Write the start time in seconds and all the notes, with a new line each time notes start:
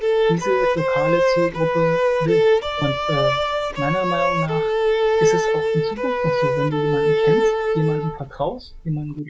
0.00 A4
0.40 B4
0.76 C5
1.54 B4
2.27 A4
2.61 D5
3.75 C#5
4.47 A4
5.96 B4
6.70 A4